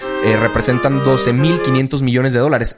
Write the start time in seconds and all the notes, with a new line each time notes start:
0.00 C4 D#4 G4 C5
0.24 A#3
0.43 G#3 G#4
0.66 F4 D5
0.88 G3 G4 A#4 D#5
1.35 F3 F4 G#4 C5
1.58 D5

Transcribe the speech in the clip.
eh, representan 12.500 millones de dólares.